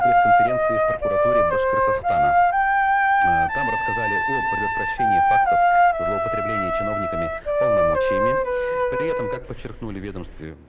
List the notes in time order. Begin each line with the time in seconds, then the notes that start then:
0.00 F5
0.47 D#5
1.00 D5
1.50 C5
2.03 F5
2.51 G5
3.48 A5
4.97 G5
5.45 F5
5.92 E5
7.45 D5
7.94 C5
8.44 B4